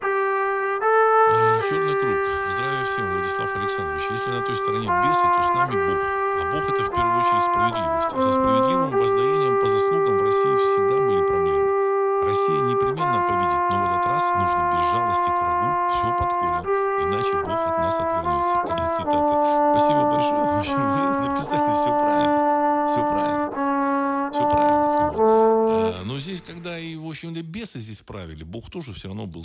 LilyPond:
\new Staff \with { instrumentName = "trombone" } { \time 4/4 \tempo 4 = 74 g'4 a'4 g'2~ | g'2 f'4 g'4~ | g'8 f'4 e'8 c'4 g'4~ | g'1 |
f'1~ | f'8 g'4 e'4 f'8 e'8 d'8~ | d'4. cis'4 d'4.~ | d'4 cis'4 d'4 a4 | }